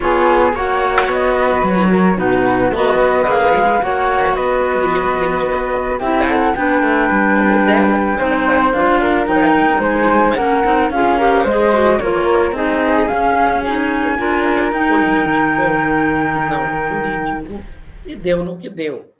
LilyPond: <<
  \new Staff \with { instrumentName = "flute" } { \time 4/4 \tempo 4 = 110 cis''4 fis''4 dis''4 cis''4 | b'4 dis''4 f''4 fis''4 | dis''2. e''8 fis''8 | g''1 |
f''4 g''4 gis''4 fis''4 | f''4 dis''4 cis''4 dis''4 | f''4 gis''2 g''4~ | g''1 | }
  \new Staff \with { instrumentName = "flute" } { \time 4/4 gis'4 cis''4. b'4 ais'8 | fis'4 b'2 cis''4 | b'2. g'8 a'8 | b'2. c''4~ |
c''8 ais'4. c''4 ais'4 | gis'8 ais'8 c''4 ais'4 gis'4~ | gis'2 ais'2~ | ais'1 | }
  \new Staff \with { instrumentName = "clarinet" } { \time 4/4 f'4 fis'2. | dis'4 fis'4 gis'4 fis'4~ | fis'2. e'4 | d'2. dis'4 |
f'4 dis'2 cis'8 dis'8 | f'8 g'8 gis'8 fis'8 f'4 dis'4 | cis'4 dis'4 f'4 dis'4~ | dis'1 | }
  \new Staff \with { instrumentName = "cello" } { \time 4/4 b4 ais4 b4 fis4 | b,4 b4 ais8 gis8 ais4 | b2. c'4 | b8 a8 g2 c'4 |
d'4 dis'4 gis4 ais8 c'8 | cis'4 gis4 ais4 c'4 | cis'2 d'4 dis'4 | dis1 | }
>>